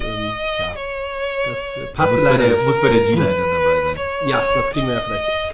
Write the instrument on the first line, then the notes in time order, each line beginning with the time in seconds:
violin
0.00 D#5
0.75 C#5
1.98 B4
2.38 A#4
3.16 B4
3.96 C#5
4.73 D#5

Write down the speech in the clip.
Ähm, tja, das äh, bei leider der, nicht. muss bei der D-Line dann dabei sein. Ja, das kriegen wir ja vielleicht.